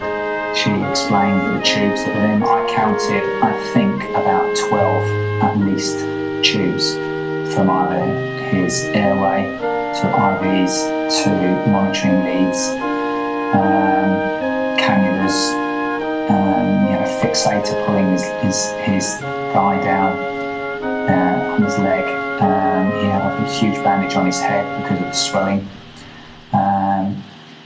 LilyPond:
<<
  \new Staff \with { instrumentName = "trumpet" } { \time 4/4 \tempo 4 = 75 c''4 f''4 dis''4 cis''4~ | cis''4 c''2 ais'4~ | ais'2 dis''2 | f''4 g''2 gis''4~ |
gis''4 g''4 gis''2 | g''2 gis''2 | f''2 fis''4 f''4 | dis''4 f''2. | }
  \new Staff \with { instrumentName = "horn" } { \time 4/4 gis'2. ais'4~ | ais'4 gis'2 g'4~ | g'1 | ais'2. c''4 |
ais'2 c''4 ais'4~ | ais'4 c''2. | gis'1~ | gis'1 | }
  \new Staff \with { instrumentName = "trombone" } { \time 4/4 dis'4 cis'4 dis'4 f'4 | dis'1~ | dis'1 | d'4 dis'2. |
f'4 dis'2 f'4 | dis'1 | cis'2 dis'4 cis'4~ | cis'8 c'8 cis'2. | }
  \new Staff \with { instrumentName = "tuba" } { \time 4/4 gis4 cis'4 c'4 ais8 gis8 | g4 gis4 gis,4 dis4~ | dis2 c4 dis16 c'8. | ais4 dis'4 d'4 c'4 |
d'4 dis'4 c'4 d'4 | dis'8 d'8 c'8 ais8 gis2 | cis4 cis'4 c'4 cis'4 | gis4 cis2. | }
>>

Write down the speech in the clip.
She explained the tubes that were in. I counted, I think, about 12 at least tubes from either his airway to IVs to monitoring leads, um, cannulas. Um, he had a fixator pulling his, his, his thigh down uh, on his leg. Um, he had a huge bandage on his head because of the swelling. Um,